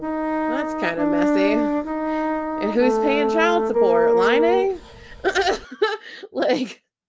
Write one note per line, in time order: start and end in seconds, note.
0.00 0.92 D#4
0.97 1.84 D4
1.84 2.77 D#4
2.79 3.71 A3
3.72 4.64 A#3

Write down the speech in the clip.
that's kind of messy and who's paying child support Laine like